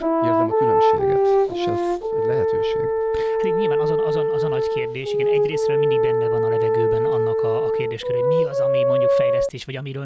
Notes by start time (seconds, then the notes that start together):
0.00 E4
0.49 A4
0.98 G4
1.50 F4
2.01 A4
5.02 G#4
5.50 A4
8.00 B4
8.49 C#5